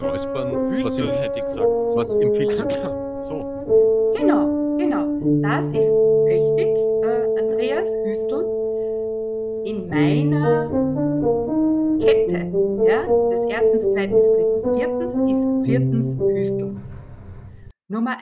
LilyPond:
\new Staff \with { instrumentName = "tuba" } { \time 4/4 \tempo 4 = 115 cis'4 c'4 cis'4 ais4 | gis4 cis'2 a4 | d'2 d4 a4~ | a1~ |
a2. d4 | ais8 c'8 d'8 ais8 dis'4 a8 f8 | g8 a8 ais4 a8 g8 a4 | b4 c'4 c4 g4 | }